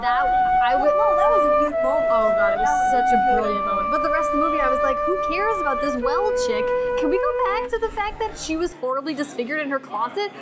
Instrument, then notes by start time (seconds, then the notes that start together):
flute
0.00 F#5
0.83 D5
1.71 E5
2.55 F#5
3.42 D5
6.00 B4